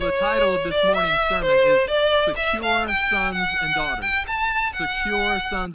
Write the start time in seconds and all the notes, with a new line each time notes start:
0.00 C#5
0.70 D5
0.94 E5
1.41 C5
1.87 D5
2.36 E5
2.62 F5
2.87 G5
3.31 F#5
4.01 G5
4.27 A5
4.72 F#5